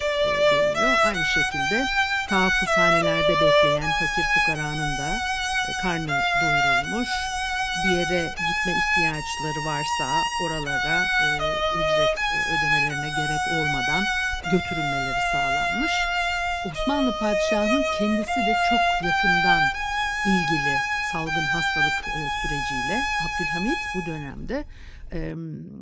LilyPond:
\new Staff \with { instrumentName = "violin" } { \time 4/4 \tempo 4 = 79 d''4 e''8 fis''8 g''4 fis''8 e''8 | d''4 gis''4 fis''2 | f''4 fis''2 gis''4 | ais''2 fis''4 dis''4 |
gis''4 fis''2 f''4~ | f''2 dis''2 | f''4 g''4 gis''2 | g''4 gis''2. | }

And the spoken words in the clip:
e, deniyor. Aynı şekilde tahaffuzhanelerde bekleyen fakir fukaranın da e, karnı doyurulmuş. Bir yere gitme ihtiyaçları varsa oralara e, ücret e, ödemelerine gerek olmadan götürülmeleri sağlanmış. Osmanlı padişahının kendisi de çok yakından ilgili salgın hastalık e, süreciyle Abdülhamit bu dönemde e,